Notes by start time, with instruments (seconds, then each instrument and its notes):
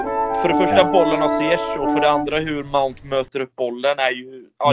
0.00 tuba C#4, trombone E4, saxophone A4, flute A5
0.28 flute G5
0.47 trombone D4, tuba D4, flute F#5
0.91 trombone E4, flute E5
1.37 tuba C#4
1.81 trombone D4, tuba D4, flute F#5